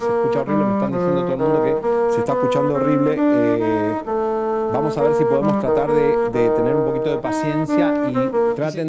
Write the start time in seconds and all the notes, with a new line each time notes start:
0.00 A#3
0.46 G3
0.90 F3
1.37 D#3
1.81 A#3
2.27 B3
2.73 C4
3.15 D4
3.59 D#4
4.05 A3
4.98 A#3
5.40 G3
5.65 D#3
5.85 A#3
6.32 D#3
7.22 D#4
7.67 D4
8.13 C4
8.31 A#3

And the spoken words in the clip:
Se escucha horrible. Me están diciendo todo el mundo que se está escuchando horrible. Vamos a ver si podemos tratar de, de tener un poquito de paciencia y traten